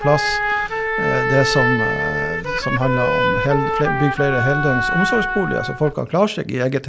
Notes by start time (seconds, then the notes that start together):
0.00 G#4
0.69 A4
2.44 B4
2.61 C#5
2.81 B4
3.49 A4
3.83 G4
4.16 F#4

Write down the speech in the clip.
plass uh, det som, som, handler om å bygge flere heldøgns omsorgsboliger, så folk kan klare seg i eget